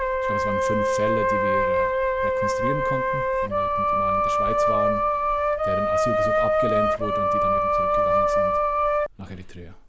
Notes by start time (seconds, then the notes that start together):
0.00 C5
3.49 D5
5.57 D#5
6.99 D5